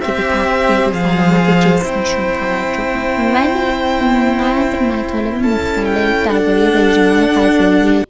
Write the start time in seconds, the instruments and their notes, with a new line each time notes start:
0.00 cello C4 G4, viola C5, violin E5
0.90 cello F3 G#4, violin F5
1.82 cello C4 E4, violin G5
5.39 cello C#4, viola A4, violin A5
5.84 violin G5
6.29 cello D4, violin F#5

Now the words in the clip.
که به تغذیه و سلامت جسمیشون توجه کنن. ولی اونقدر مطالب مختلف درباره رژیمای غذایی